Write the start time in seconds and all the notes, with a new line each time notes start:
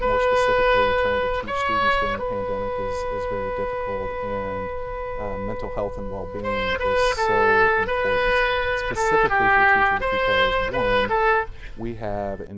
0.00 B4
1.47 C#5
2.18 B4
6.42 C5
6.79 B4
7.17 A4
7.87 B4
8.95 A4
9.29 G4
10.00 C5
10.72 B4
11.09 A4